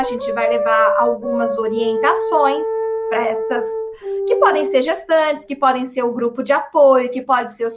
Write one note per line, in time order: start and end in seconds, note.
0.00 0.18 B4
0.18 0.38 C#5
0.38 1.18 D5
1.21 1.59 C#5
1.59 4.01 A4
4.01 4.82 G4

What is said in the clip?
A gente vai levar algumas orientações para essas que podem ser gestantes, que podem ser o grupo de apoio, que pode ser os